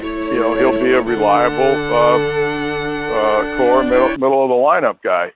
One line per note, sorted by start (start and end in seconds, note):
0.00 1.05 A3
0.00 1.04 E4
0.00 1.05 C#5
1.05 3.14 D3
1.05 3.92 D4
1.05 3.65 A4
1.05 3.91 F#5
3.14 4.16 D4
3.65 3.91 D5
3.91 4.16 E4
3.91 4.16 C#5
3.91 4.16 G5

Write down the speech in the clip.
you know he'll be a reliable uh, uh, core middle middle of the lineup guy.